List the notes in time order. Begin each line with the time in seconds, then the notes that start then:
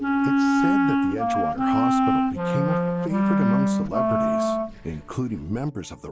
0.00 C#4
1.16 A#3
1.55 C4
2.32 F3
3.08 G3
3.91 A3